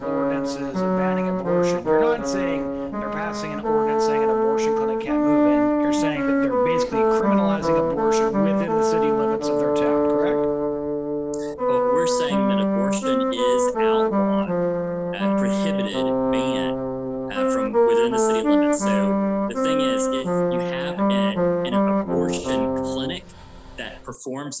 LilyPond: \new Staff \with { instrumentName = "bassoon" } { \time 4/4 \tempo 4 = 83 cis4 fis4 f8 dis8 cis4 | gis4 a2 d'4~ | d'8 cis'8 b8 a8 g8 e8 a8 g8 | a4 d2. |
b4 g4 c'8 b8 a8 g8 | f4 g4 c2 | c'8 ais8 a8 d'8 g4 c'4 | f4 g8 f8 g8 f,8 c4 | }